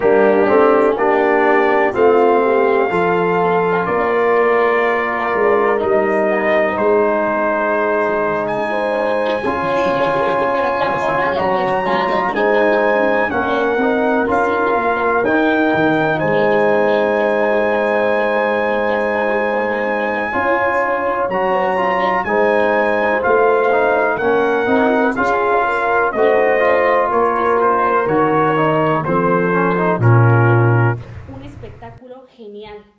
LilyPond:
<<
  \new Staff \with { instrumentName = "trumpet" } { \time 4/4 \tempo 4 = 62 g'4 d''4 f''2 | d''2 dis''4 c''4~ | c''8. gis''2. ais''16~ | ais''8. gis''4 fis''4 f''4 g''16~ |
g''8. gis''2.~ gis''16~ | gis''2 ais''4 gis''4 | f''4 fis''4 f''4 dis''4 | cis''8 c''8 cis''4 c''4 ais'4 | }
  \new Staff \with { instrumentName = "horn" } { \time 4/4 d'4 g'4 f'8 g'8 a'4 | ais'2. gis'4~ | gis'4 c''8. cis''2~ cis''16~ | cis''8. c''4 ais'2~ ais'16~ |
ais'8. c''2.~ c''16~ | c''4 cis''2 c''4~ | c''4 ais'4 gis'8 ais'8 c''4 | ais'2 a'4 f'4 | }
  \new Staff \with { instrumentName = "trombone" } { \time 4/4 ais8 c'8 d'4 c'4 f'4~ | f'2 dis'2~ | dis'4.~ dis'16 f'2 fis'16~ | fis'16 f'8 dis'4 cis'8 dis'8 f'4 dis'16~ |
dis'1~ | dis'4 f'4 fis'8 f'8 dis'4 | f'8 dis'8 cis'8 dis'8 f'4 fis'8 f'8~ | f'4 fis'8 dis'8 c'8 cis'16 dis'16 cis'4 | }
  \new Staff \with { instrumentName = "tuba" } { \time 4/4 g8 a8 ais4 a4 f4 | ais4. gis8 g4 gis4~ | gis4.~ gis16 cis'2 fis16~ | fis8. gis4 ais8 c'8 cis'8 ais8 dis'16~ |
dis'16 dis8 gis2.~ gis16~ | gis4 cis'4 fis4 gis4 | a4 ais8 c'8 cis'4 a4 | ais4 dis4 f4 ais,4 | }
>>